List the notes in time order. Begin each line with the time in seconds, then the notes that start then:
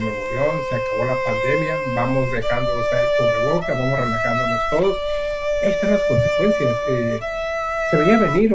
0.00 C5
2.42 D5
3.61 E5
4.83 D5
7.20 E5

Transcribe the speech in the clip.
Nuevo León, se acabó la pandemia, vamos dejando usar el cubreboca, vamos relajándonos todos. Ahí están las consecuencias. Eh, se veía venir,